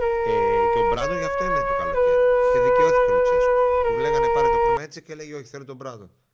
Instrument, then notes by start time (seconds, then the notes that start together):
flute
0.00 A#4
0.99 C#5
1.94 B4
3.84 A#4